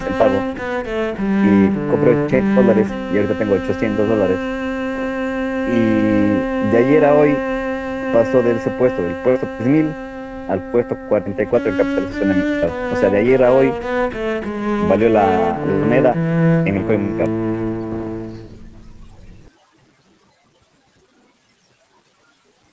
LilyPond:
\new Staff \with { instrumentName = "cello" } { \time 4/4 \tempo 4 = 104 c'4 b8 a8 g4 d4 | g4 c'2.~ | c'1~ | c'1~ |
c'1 | cis'4 d'4 b4 ais4 | b8 a8 gis4 a4 d4 | e4 a,2. | }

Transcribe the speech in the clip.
centavo y compré 80 dólares y ahorita tengo 800 dólares. Y de ayer a hoy pasó de ese puesto, del puesto 3000 al puesto 44 en capitalización de mercado. O sea, de ayer a hoy valió la, moneda en el CoinMarketCap.